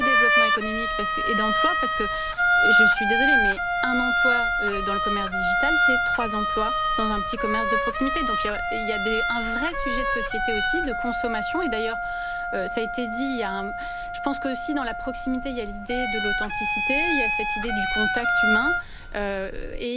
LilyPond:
\new Staff \with { instrumentName = "oboe" } { \time 4/4 \tempo 4 = 102 d''4 dis''2. | f''4 g''4 f''2 | dis''4 f''4. dis''4.~ | dis''8 cis''4 dis''4 f''4.~ |
f''8 cis''4 fis''4 f''4.~ | f''1~ | f''2. fis''4 | gis''2 fis''4 f''4 | }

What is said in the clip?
développement économique parce que, et d'emploi, parce que je suis désolée, mais un emploi euh, dans le commerce digital, c'est trois emplois dans un petit commerce de proximité. Donc il y a, un vrai sujet de société aussi, de consommation. Et d'ailleurs, euh, ça a été dit, il y a je pense qu'aussi dans la proximité, il y a l'idée de l'authenticité, il y a cette idée du contact humain, euh, et